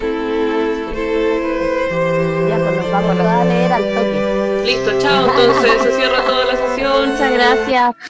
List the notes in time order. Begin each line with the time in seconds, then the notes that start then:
0.00 A3 C4 E4 A4
0.93 E4 A4 C5
1.42 B4
1.90 E3 G4 C5
2.80 F3 A4 D5
3.73 G3 G4 B4
4.68 C3 C5 E5
5.61 C4
6.10 B3
6.77 A3 A4 F#5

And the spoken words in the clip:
Sí. Eso. Ya, pues nos vamos todas a leer al toque. Listo, chao. Entonces se cierra toda la sesión. Muchas gracias